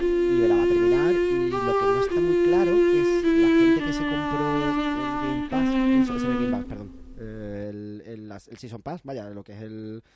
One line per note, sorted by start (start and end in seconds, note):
0.00 1.51 F4
1.51 2.08 G4
2.10 3.23 F4
3.23 3.79 E4
3.79 5.49 D4
5.51 6.06 C4
6.06 6.63 B3